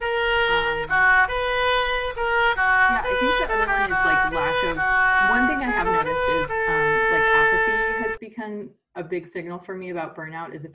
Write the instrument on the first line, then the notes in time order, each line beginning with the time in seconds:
oboe
0.00 A#4
0.89 F#4
1.27 B4
2.16 A#4
2.56 F#4
3.04 B4
3.48 A4
3.66 G4
3.88 F#4
4.31 B4
4.75 F#4
5.66 G#4
5.84 A4
6.04 B4
6.48 A4